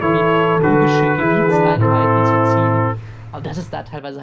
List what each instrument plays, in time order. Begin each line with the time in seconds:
0.00 tuba E3, trombone E4, horn A4, trumpet C#5
0.61 tuba D3, trombone F#4, trumpet B4
1.18 tuba E3, trombone E4, horn G#4
1.49 trombone D4
1.75 tuba A2, trombone C4, horn E4, trumpet A4